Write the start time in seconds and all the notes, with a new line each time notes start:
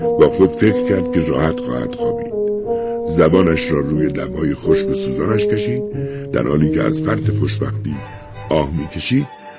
0.00 A#3
0.67 B3
1.98 A#3
2.30 G#3
2.66 A#3
3.29 B3
3.92 F#3
4.65 G3
5.25 G#3
5.93 C#3
6.60 D#3
7.22 G#2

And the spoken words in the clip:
با خود فکر کرد که راحت خواهد خوابید. زبانش را روی لبهای خشک و سوزانش کشید در حالی که از فرط خوشبختی آه می‌کشید